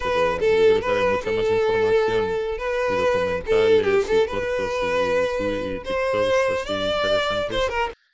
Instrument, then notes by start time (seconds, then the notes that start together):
violin
0.00 B4
0.40 A4
0.81 B4
1.24 A4
2.58 B4
3.46 A4
3.83 G4
4.07 A4
4.27 B4
5.84 C5
6.65 D5
7.51 C5
7.69 A#4